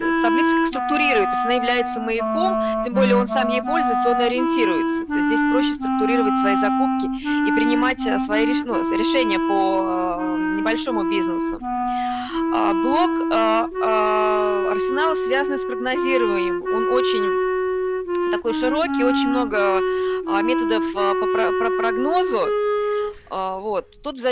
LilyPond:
\new Staff \with { instrumentName = "clarinet" } { \time 4/4 \tempo 4 = 83 e'4 b2 a4 | g8 a8 b4 e'4 d'4 | c'2 d'4 c'8 d'8 | e'2 dis'4 e'4 |
b4 e'2 fis'4~ | fis'2 f'4 fis'4~ | fis'4 f'8 dis'8 cis'4 fis'4 | e'4 fis'2 gis'4 | }